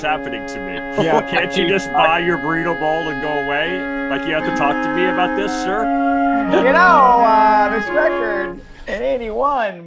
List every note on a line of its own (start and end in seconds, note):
0.00 3.64 C#3
0.00 4.37 C#4
0.00 6.45 G#4
0.00 4.35 F5
3.64 4.34 C#4
4.35 5.74 C4
4.35 5.76 D#4
4.35 5.40 G#5
5.44 5.77 F#5
5.74 6.44 C#4
5.74 6.82 C#4
5.74 6.42 F5
6.42 7.15 F#3
6.42 7.17 A#4
6.42 7.82 D#5
6.82 6.99 C4
6.99 7.12 A#3
7.12 7.85 G#3
7.12 7.82 C4
7.12 8.56 G#4
7.84 8.55 C#3
7.84 8.55 F4
7.84 8.54 C#5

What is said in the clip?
happening to me? Yeah. Can't you just buy your burrito bowl and go away? Like you have to talk to me about this, sir? you know, uh, this record in '81